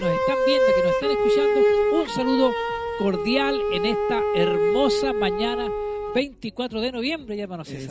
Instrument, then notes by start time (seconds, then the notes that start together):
violin
0.00 C5
1.02 G#4
2.06 A#4
3.09 G#4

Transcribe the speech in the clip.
nos están viendo, que nos están escuchando. Un saludo cordial en esta hermosa mañana 24 de noviembre, ya hermano César.